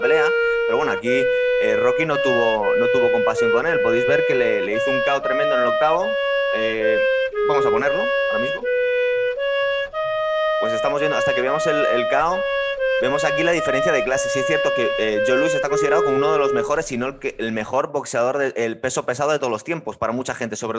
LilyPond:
\new Staff \with { instrumentName = "clarinet" } { \time 4/4 \tempo 4 = 115 ais'2 b'2 | cis''4 b'4. ais'8 b'4~ | b'4 cis''4 dis''4. cis''8~ | cis''4 c''4 gis'4 cis''4~ |
cis''8 b'4. cis''4 dis''4~ | dis''4 cis''4 dis''4. cis''8~ | cis''8 c''8 cis''4 dis''4 cis''4~ | cis''4 c''4 gis'2 | }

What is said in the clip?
pelea, pero bueno, aquí eh, Rocky no tuvo, no tuvo compasión con él, podéis ver que le, hizo un KO tremendo en el octavo, eh, vamos a ponerlo ahora mismo. Pues estamos viendo, hasta que veamos el, el KO, vemos aquí la diferencia de clase. Sí es cierto que eh, Joe Louis está considerado como uno de los mejores, si no el, mejor boxeador del peso pesado de todos los tiempos, para mucha gente, sobre